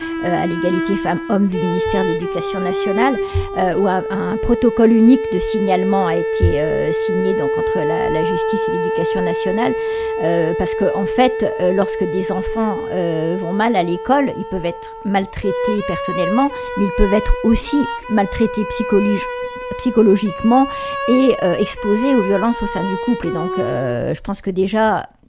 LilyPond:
\new Staff \with { instrumentName = "violin" } { \time 4/4 \tempo 4 = 80 e'2 a'4 g'4~ | g'4 a'2.~ | a'1~ | a'1~ |
a'1~ | a'8 b'8 cis''4 b'4. ais'8 | b'2. cis''4~ | cis''4 b'4 ais'4 fis'4 | }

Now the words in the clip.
à l'égalité femmes-hommes du ministère de l'Éducation nationale, où un, protocole unique de signalement a été signé entre la, justice et l'éducation nationale, parce qu'en en fait, lorsque des enfants vont mal à l'école, ils peuvent être maltraités personnellement, mais ils peuvent être aussi maltraités psychologiquement psychologiquement et euh, exposés aux violences au sein du couple. Et donc, euh, je pense que déjà,